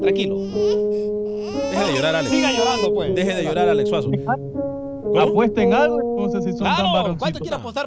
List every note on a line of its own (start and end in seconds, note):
0.00 0.50 G3
0.52 1.53 G#3
1.54 2.28 C#4
2.28 2.53 C4
2.53 2.76 A#3
2.76 3.01 G#3
3.05 3.54 F#3
3.54 4.05 G#3
4.05 4.54 C#3
4.54 5.02 C#4
5.02 5.53 G#3
5.58 6.59 A#3